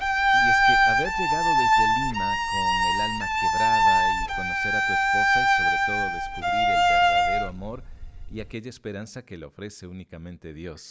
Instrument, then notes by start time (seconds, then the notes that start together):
violin
0.00 G5
1.05 A5
2.14 A#5
3.20 A5
4.28 G5
6.41 F5